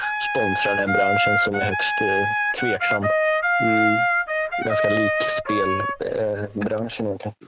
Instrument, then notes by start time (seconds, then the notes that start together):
trumpet
0.00 G#5
0.86 F5
1.52 F#5
1.71 G#5
2.57 F#5
2.80 F5
3.02 D#5
3.42 F5
4.26 D#5
4.51 F5
4.61 F#5
4.69 D#5
5.45 C#5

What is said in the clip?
sponsrar den branschen som är högst eh, tveksam Mm. ganska lik spelbranschen egentligen.